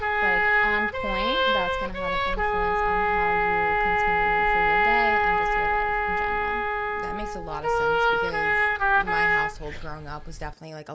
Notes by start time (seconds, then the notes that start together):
0.00 G#4
0.93 C5
1.94 C#5
2.36 G#4
7.62 A#4
8.32 G#4
8.79 G4
9.06 G#4